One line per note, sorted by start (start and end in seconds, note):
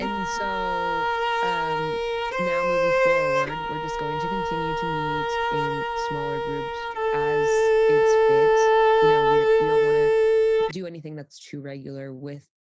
0.00 2.31 A#4
2.31 3.46 C5
3.48 6.94 A#4
6.94 10.69 A4